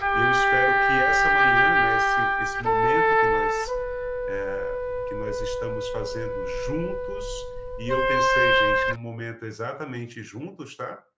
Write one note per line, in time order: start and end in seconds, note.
0.00 2.63 G4
2.64 3.67 A4
3.67 7.88 B4
7.88 8.93 C5